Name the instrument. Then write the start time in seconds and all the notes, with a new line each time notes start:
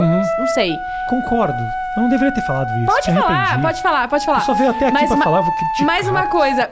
flute
0.00 E5
0.67 F#5
4.07 G#5
4.68 A5
5.98 G#5